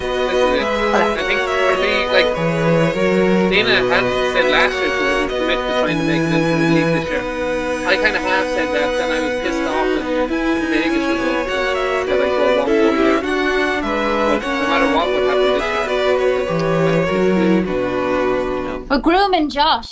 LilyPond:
<<
  \new Staff \with { instrumentName = "violin" } { \time 4/4 \tempo 4 = 102 dis''4 e''4 fis''8 e''8 dis''4 | cis''2 dis''4. e''8 | fis''4 dis''4 gis''2 | fis''1~ |
fis''4. gis''2 fis''8 | e''8 d''4 e''4 fis''4 e''8~ | e''8 fis''4 d''4 e''8 d''8 cis''8~ | cis''2 b'2 | }
  \new Staff \with { instrumentName = "violin" } { \time 4/4 b'2 cis''4. b'8~ | b'4 ais'4 b'2 | cis''4 b'2.~ | b'1~ |
b'2~ b'8 cis''4.~ | cis''8 b'4 a'8 g'8 fis'4 b'8~ | b'8 cis''4 b'2~ b'8~ | b'4 ais'4 fis'2 | }
  \new Staff \with { instrumentName = "viola" } { \time 4/4 fis'4 gis'4 fis'4. gis'16 a'16 | gis'4 fis'2.~ | fis'2 e'2 | dis'1 |
e'8 fis'8 dis'8 e'2 fis'8~ | fis'4. e'4 d'4.~ | d'8 cis'4 fis'4 gis'8 fis'4 | g'4 fis'8 e'8 d'2 | }
  \new Staff \with { instrumentName = "cello" } { \time 4/4 b4 gis4 ais4 b4 | e4 fis4 b,4 b4 | ais4 b4 e2 | b1 |
cis'8 dis'8 b8 e'8 dis'8 cis'8 b8 ais8~ | ais8 b4 cis'4 d'4 gis8~ | gis8 ais4 b2~ b8 | e4 fis4 b,2 | }
>>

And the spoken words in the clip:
This is it. I think for me, like Dina had said last year, she wouldn't commit to trying to make it into the elite this year. I kind of half said that. Then I was pissed off at the Vegas result and said I'd go one more year. But no matter what would happen this year, that that this is it. We're grooming Josh.